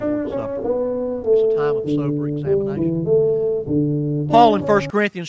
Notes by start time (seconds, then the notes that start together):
0.00 D4
0.30 C#4
0.64 B3
1.24 A3
1.84 D3
2.45 G3
2.76 E3
3.04 A3
3.66 D3
4.29 D4
4.60 C#4